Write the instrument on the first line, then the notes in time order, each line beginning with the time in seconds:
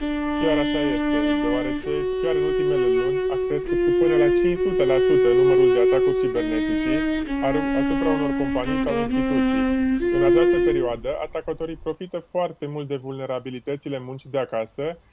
viola
0.00 D4
1.83 F#4
3.67 F4
4.55 F#4
6.34 D#4
7.26 C#4
8.64 C4
8.88 A#3
9.10 C4
10.00 F4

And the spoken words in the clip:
Chiar așa este, deoarece chiar în ultimele luni a crescut cu până la 500% numărul de atacuri cibernetice asupra unor companii sau instituții. În această perioadă, atacatorii profită foarte mult de vulnerabilitățile muncii de acasă